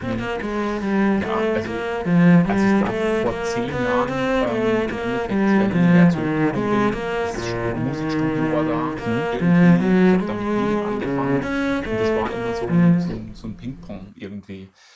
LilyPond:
\new Staff \with { instrumentName = "cello" } { \time 4/4 \tempo 4 = 147 c'8 ais8 gis4 g4 a4 | ais4 f4 g4 a4 | ais4 b4 c'4 a4 | ais4 g4 f4 dis4 |
gis4 ais4 ais,4 dis4~ | dis2 ais4 f4 | fis4 gis2 cis4 | cis'4 a4 ais4 f4 | }